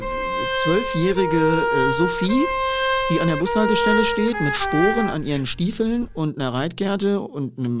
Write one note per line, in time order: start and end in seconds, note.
0.00 1.14 C5
1.14 2.28 A#4
2.28 3.43 C5
3.44 4.31 A#4
4.32 4.59 G#4
4.59 5.16 G4